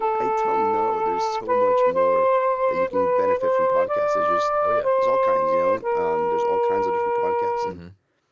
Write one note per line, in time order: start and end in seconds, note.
0.00 1.43 A4
1.46 1.93 B4
1.93 2.89 C5
2.90 3.39 B4
3.39 3.87 C5
3.87 4.82 D5
4.82 5.79 C5
5.82 7.73 A#4